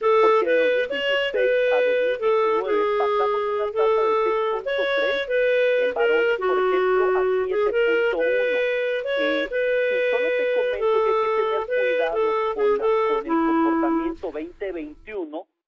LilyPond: \new Staff \with { instrumentName = "clarinet" } { \time 4/4 \tempo 4 = 136 a'4 b'4 cis''4 b'4~ | b'4 a'4 gis'2~ | gis'8 a'2 cis''4. | b'4. ais'4 fis'4.~ |
fis'4 gis'8 ais'4 b'4.~ | b'8 cis''4 b'2~ b'8~ | b'8 a'2 b'4 a'8~ | a'8 gis'8 a'4 e'2 | }